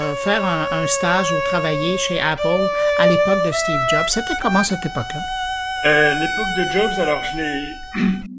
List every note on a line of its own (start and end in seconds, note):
0.00 2.34 C#5
2.37 3.51 D5
3.51 4.10 E5
4.12 4.41 F#5
4.41 4.69 G5
4.69 8.22 F#5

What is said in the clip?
faire un, stage ou travailler chez Apple à l'époque de Steve Jobs. C'était comment cette époque-là? Euh, l'époque de Jobs, alors je l'ai